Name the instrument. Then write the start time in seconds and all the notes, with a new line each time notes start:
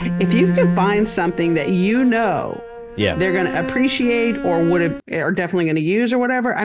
cello
0.00 F3
1.02 A#3
3.00 C4
4.02 C#4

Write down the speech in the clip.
If you can find something that you know Yeah. they're going to appreciate or would have are definitely going to use or whatever, I